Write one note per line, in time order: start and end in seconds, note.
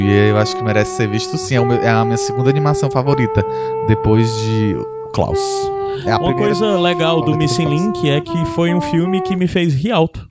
0.00 1.49 F#4
1.51 3.01 G4
3.01 5.26 A4
5.26 5.99 G4
5.99 8.23 F4
8.23 8.60 E4
8.64 9.00 D4
9.00 9.38 F#4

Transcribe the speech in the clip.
E eu acho que merece ser visto sim. É, meu- é a minha segunda animação favorita, depois de Klaus. É a Uma primeira coisa legal do Missing. Link é que foi um filme que me fez rir alto.